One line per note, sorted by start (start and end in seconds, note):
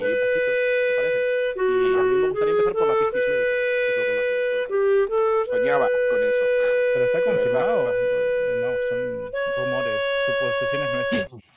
0.00 1.55 B4
1.55 2.32 F#4
2.32 2.71 G#4
2.72 3.11 A4
3.12 4.68 B4
4.69 5.08 G4
5.08 5.46 A4
5.46 9.32 B4
9.32 11.27 C#5